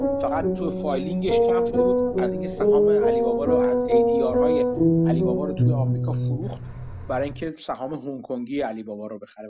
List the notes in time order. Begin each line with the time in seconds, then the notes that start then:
0.00 C#4
0.41 F#3
1.28 A#3
1.73 B3
2.13 F#3
2.59 G#3
3.01 A#3
3.45 B3
3.89 A#3
4.32 B3
4.76 E3
5.18 F#3
5.58 B2